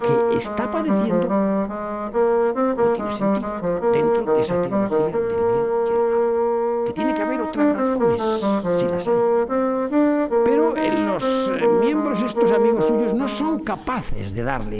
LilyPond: \new Staff \with { instrumentName = "bassoon" } { \time 4/4 \tempo 4 = 141 ais4 gis4 g8 f8 g4 | gis4 ais4 c'8 ais8 gis8 g8 | gis8 f8 ais4 dis8 f8 g8 dis8 | ais1~ |
ais16 dis'4. d'8 c'8 ais8 a8 g16~ | g16 f4 ais4 c'4 d'8.~ | d'16 ais4 dis'4 c'4 ais8. | gis4 ais4 dis4 gis4 | }